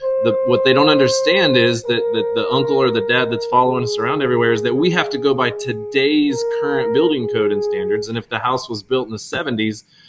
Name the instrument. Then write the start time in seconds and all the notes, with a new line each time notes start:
horn
0.00 C5
1.83 A#4
3.63 G#4
6.28 A#4
7.19 G#4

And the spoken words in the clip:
the what they don't understand is that, that the uncle or the dad that's following us around everywhere is that we have to go by today's current building code and standards. And if the house was built in the 70s,